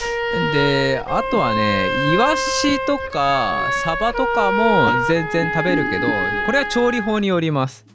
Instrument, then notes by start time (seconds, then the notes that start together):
oboe
0.00 A#4
1.07 C5
3.10 C#5
4.13 A#4
5.13 G#4